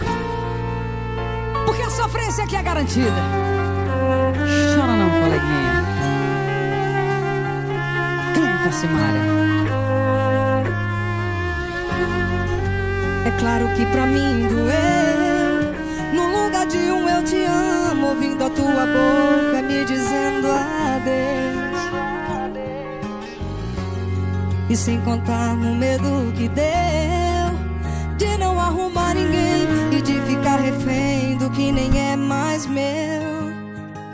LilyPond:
\new Staff \with { instrumentName = "cello" } { \time 4/4 \tempo 4 = 62 a'2. g'4 | c'8 d'8 e'8 f'8 g'2 | f'4 dis'4 c'4 f'4~ | f'4 g'2 d'4~ |
d'16 dis'2. d'8.~ | d'16 g'4 f'2 g'8.~ | g'1~ | g'2 dis'4 cis'4 | }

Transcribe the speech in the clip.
Porque a sofrência aqui é garantida. Chora não, coleguinha. Canta, Simária. É claro que pra mim doeu. No lugar de um eu te amo, ouvindo a tua boca me dizendo adeus. E sem contar no medo que deu de não arrumar ninguém e de ficar refém do que nem é mais meu.